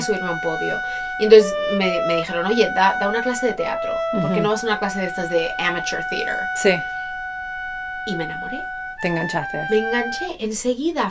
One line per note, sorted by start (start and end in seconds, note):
0.00 1.34 F#5
1.37 1.81 D5
1.81 2.25 E5
2.26 3.57 F#5
3.57 4.46 E5
4.49 8.97 F#5
8.97 9.39 A5
9.39 10.29 G5